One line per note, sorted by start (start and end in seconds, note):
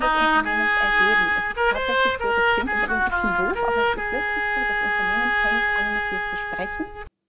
0.00 0.43 D#4
0.44 1.54 G#4
1.56 1.74 A#4
1.74 2.18 C5
2.19 2.64 A#4
2.66 2.88 G#4
2.88 3.09 F#4
3.09 3.53 F4
3.54 3.96 A#4
3.96 7.05 G#4